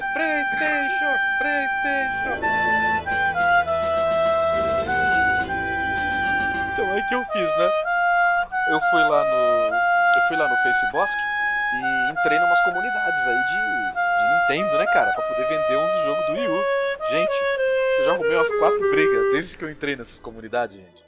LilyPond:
\new Staff \with { instrumentName = "clarinet" } { \time 4/4 \tempo 4 = 99 g''1 | a''4 g''8 f''8 e''2 | fis''4 g''2. | dis''4 f''4 fis''8 f''8 dis''4 |
f''4 fis''4 gis''4. fis''8 | f''4 fis''2 f''4 | dis''8 f''16 fis''16 dis''2 cis''4 | dis''8 cis''8 c''4 ais'8 gis'8 g'4 | }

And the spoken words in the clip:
O PlayStation! PlayStation! Então aí que eu fiz, né? Eu fui lá no. Eu fui lá no Facebook e entrei numas comunidades aí de, de Nintendo, né, cara? Pra poder vender uns jogos do Wii U. Gente, eu já arrumei umas quatro brigas desde que eu entrei nessas comunidades, gente.